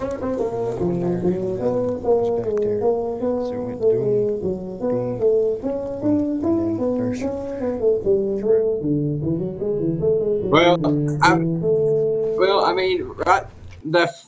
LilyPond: \new Staff \with { instrumentName = "tuba" } { \time 4/4 \tempo 4 = 150 cis'8 c'8 ais4 f4 fis4 | b4 ais4 gis4 ais4 | b4. a8 gis4 fis4 | b4 a4 cis'4 d'4 |
e'4 b4 cis'4 b8 a8 | g4 a4 d4 e8 fis8 | gis8 e8 a8 gis8 fis8 e8 d4 | e4 a2. | }